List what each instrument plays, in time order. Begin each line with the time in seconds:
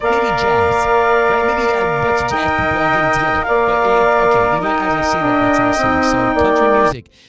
0.00 bassoon A#3, saxophone A#4, flute D5, clarinet F5
2.30 bassoon D#4, flute D#5, clarinet G5
3.43 bassoon A#3, flute D5, clarinet F5
4.59 bassoon D#4, flute D#5, clarinet G5
5.20 bassoon D4
5.77 bassoon C4, saxophone D#4
6.34 bassoon A#3, flute D5